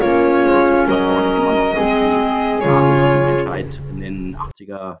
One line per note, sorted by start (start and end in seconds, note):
0.00 0.45 A#3
0.00 1.75 C#4
0.00 0.87 F4
0.00 0.87 C#5
0.45 0.87 G#3
0.87 1.74 F#3
0.87 1.74 A#4
0.87 2.60 D#5
1.74 2.64 G#3
1.74 2.62 C4
1.74 3.48 G#4
2.60 3.51 C#3
2.60 3.49 F4
2.60 3.47 C#5